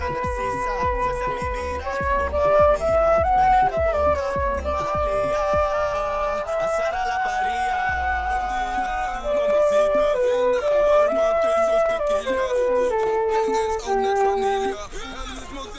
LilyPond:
\new Staff \with { instrumentName = "flute" } { \time 4/4 \tempo 4 = 130 b'1 | cis''4 d''4 e''4 fis''4 | e''8 d''8 cis''4 d''2~ | d''2 e''4 fis''4~ |
fis''1 | d''2 b'4 d''4 | e''2 d''8 c''8 b'4 | a'2 g'2 | }